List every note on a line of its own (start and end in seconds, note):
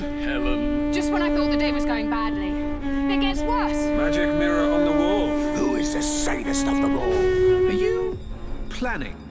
0.00 2.80 D4
2.80 3.35 C#4
3.35 6.42 D4
6.42 6.98 C#4
7.00 8.12 F#4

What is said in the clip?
Helen. Just when I thought the day was going badly, it gets worse. Magic mirror on the wall. Who is the sanest of them all? Are you planning